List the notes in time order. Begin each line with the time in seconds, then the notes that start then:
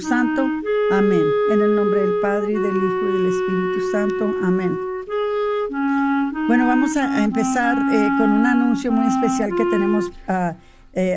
0.00 D#4
0.62 G#4
2.51 F#4
5.06 G#4
5.69 C#4
6.31 D#4
6.96 C#4
7.28 C4
7.58 C#4
8.84 C4
9.47 F4